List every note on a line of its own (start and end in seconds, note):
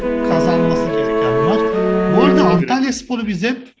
0.00 0.86 G#3
0.00 0.89 B3
0.00 1.74 E4
0.00 0.86 B4
0.86 1.71 A3
0.86 2.60 A3
0.86 1.72 C#5
1.71 2.58 F#3
1.71 2.60 F#4
1.71 2.59 D#5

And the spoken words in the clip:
kazanması gereken bir maç. Bu arada Antalya Spor'u biz hep